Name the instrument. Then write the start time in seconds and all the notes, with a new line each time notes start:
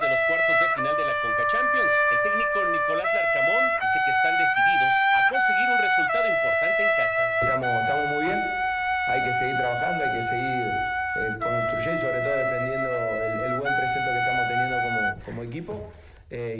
trumpet
0.00 E5
0.77 D5
3.03 E5
3.80 F#5
4.55 G5
5.33 F#5
6.09 E5
7.62 F#5
11.40 E5
13.64 F#5